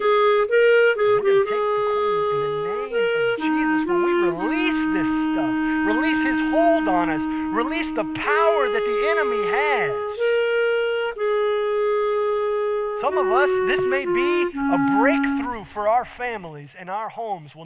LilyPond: \new Staff \with { instrumentName = "clarinet" } { \time 4/4 \tempo 4 = 124 gis'4 ais'4 gis'8 g'8 gis'4~ | gis'2 ais'4 dis'4 | f'4 dis'2.~ | dis'1~ |
dis'4 gis'2.~ | gis'4 ais'2 gis'4~ | gis'2. fis'4~ | fis'4 f'4 cis'2 | }